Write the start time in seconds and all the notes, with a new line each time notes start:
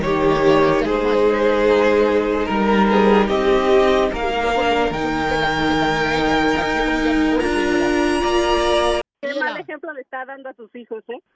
0.00 D#3 D#4 G4 C#5
0.82 G#3 G#4 C5
2.45 G3 A#4
2.90 G#4
3.27 C4 G4 D#5
4.12 A#3 A#4 F5
4.54 D4
4.90 D#3 D#4 G5
6.57 D#4
7.38 D4 F4 A#5
8.20 A#3 D5